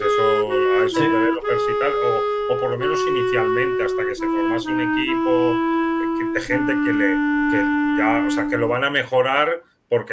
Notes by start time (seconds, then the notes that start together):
0.00 G#4
0.46 F#4
0.90 E4
1.41 G#4
2.77 F#4
4.16 E4
4.62 D#4
5.05 E4
6.48 D4